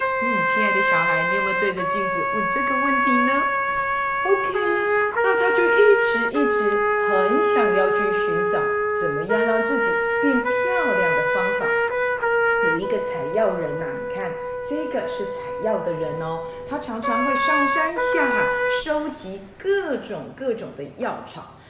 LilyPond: \new Staff \with { instrumentName = "trumpet" } { \time 4/4 \tempo 4 = 102 c''2. cis''4~ | cis''2.~ cis''8. gis'16~ | gis'8. ais'2 gis'4~ gis'16~ | gis'2.~ gis'8. ais'16~ |
ais'4.~ ais'16 b'2 ais'16~ | ais'16 b'8 ais'4 b'2~ b'16~ | b'1~ | b'4 cis''4. b'4. | }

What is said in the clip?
嗯，亲爱的小孩，你有没有对着镜子问这个问题呢？OK，那他就一直一直很想要去寻找怎么样让自己变漂亮的方法。有一个采药人呐、你看这个是采药的人哦，他常常会上山下海收集各种各种的药草。